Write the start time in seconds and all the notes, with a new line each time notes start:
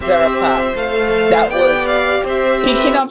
0.00 C4 G4 C5 E5
0.75 A3 A4 F5
1.45 B3 D5 G5
1.51 G4
1.86 F5
2.24 C4 C5 E5
2.67 B4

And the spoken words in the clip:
Zarephath that was picking up